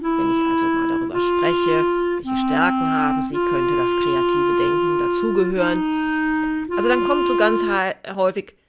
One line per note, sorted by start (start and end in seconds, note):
0.00 1.11 E4
1.11 2.22 F4
2.22 3.31 C4
3.31 5.54 F4
5.55 6.66 D#4
6.68 7.79 F4